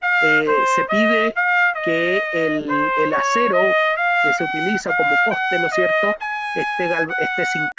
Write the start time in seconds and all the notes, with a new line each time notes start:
0.01 F5
0.46 C5
0.88 D#5
1.35 F5
1.74 D#5
2.68 C5
3.10 C#5
3.52 D#5
3.96 F5
4.38 F#5
4.88 F5
5.30 F#5
5.71 D#5
6.20 G#5
7.08 F#5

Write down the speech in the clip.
eh, se pide que el, acero que se utiliza como poste, ¿no es cierto?, esté, esté